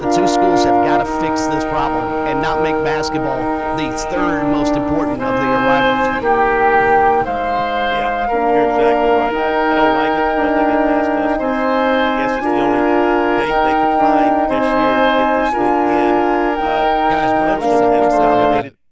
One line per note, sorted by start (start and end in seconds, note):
0.00 1.02 D4
0.00 1.03 F4
0.00 5.17 A#4
0.00 1.04 F5
1.02 2.06 D#4
1.02 8.27 D#4
1.02 5.17 G5
2.06 3.10 D#3
3.13 4.14 D#4
4.14 5.18 D4
5.17 6.20 C4
5.17 6.22 C5
5.17 6.21 G#5
6.20 7.24 A#3
6.20 7.24 G4
6.20 7.25 G5
7.24 8.30 G#3
7.24 8.27 C5
7.24 9.32 F5
8.27 9.30 A#3
8.27 9.32 D4
8.27 11.37 A#4
9.30 10.34 D#4
9.30 12.41 D#4
9.30 11.39 G5
10.36 11.39 D4
11.38 12.40 C4
11.38 12.42 C5
11.38 13.46 G#5
12.40 13.43 D4
12.40 13.44 F4
12.40 14.48 A#4
13.44 15.51 D#4
13.44 13.97 D#4
13.44 14.49 G5
13.97 14.48 D4
14.48 15.52 C4
14.48 15.52 C5
14.48 16.55 G#5
15.52 16.58 D4
15.52 16.55 F4
15.52 18.11 A#4
16.55 17.58 D#4
16.55 17.60 D#4
16.55 17.59 G5
17.58 18.11 A#3
17.58 18.62 D4
17.58 18.62 F5
18.11 18.62 A3
18.11 18.62 C5